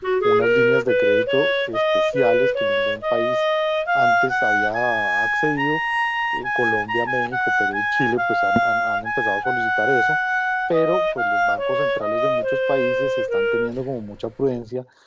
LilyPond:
\new Staff \with { instrumentName = "clarinet" } { \time 4/4 \tempo 4 = 140 fis'8 gis'8 ais'4 b'4 cis''4 | dis''4 b'4 cis''4 dis''4~ | dis''4 f''4 fis''4 gis''4~ | gis''4 ais''2 gis''4 |
ais''8 gis''8 fis''4 gis''4 f''4~ | f''4 gis''4 fis''2~ | fis''4 dis''4 f''4 cis''4 | dis''4 c''2 ais'4 | }